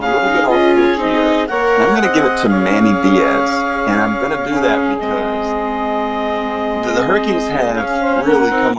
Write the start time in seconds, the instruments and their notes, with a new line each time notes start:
0.00 bassoon C#3, viola C#4, saxophone G#4, clarinet F5
0.26 viola D#4
0.48 bassoon C#4, viola F4, clarinet D#5
0.75 clarinet C#5
0.96 bassoon C4, viola D#4, clarinet D#5
1.47 bassoon A#3, viola A#4, saxophone C#5, clarinet F#5
1.97 bassoon C4, viola G#4, saxophone D#5
2.47 bassoon C#4, saxophone C#5, clarinet F5
4.49 bassoon C#3, viola C#4, saxophone G#4
4.98 bassoon G#3, viola C4, clarinet D#5
7.74 bassoon C#4, viola C#4, clarinet F5
8.00 saxophone C5
8.25 bassoon A#3, saxophone A#4, clarinet F#5
8.50 bassoon C4, viola D#4